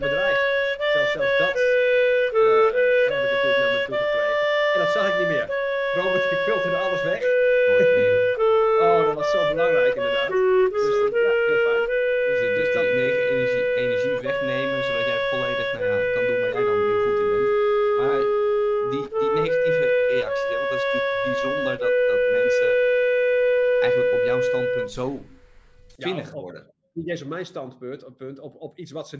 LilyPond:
\new Staff \with { instrumentName = "clarinet" } { \time 4/4 \tempo 4 = 77 cis''4 d''8 cis''8 b'4 a'8 b'8 | cis''4 d''2 cis''4~ | cis''4~ cis''16 b'4. a'4 d''16~ | d''16 b'8 cis''8 fis'8 gis'8 ais'4 b'8.~ |
b'2~ b'16 cis''4.~ cis''16~ | cis''16 b'4 gis'2~ gis'8.~ | gis'8 a'8 b'4 cis''2 | b'1 | }